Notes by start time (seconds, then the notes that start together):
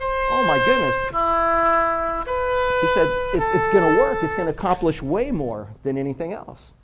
0.00 C5
1.12 E4
2.26 B4
3.38 A4